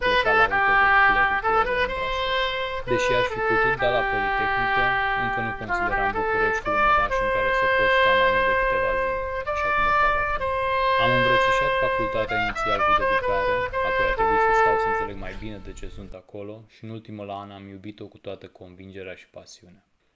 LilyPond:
\new Staff \with { instrumentName = "oboe" } { \time 4/4 \tempo 4 = 127 b'8 a'8 g'2 a'8 b'8 | c''2 b'4 a'4 | g'1 | f'8 g'8 a'4 d''4 c''4~ |
c''1 | d''2 c''2~ | c''2 f''8 e''8 d''8 c''8 | b'4 c''4 a'2 | }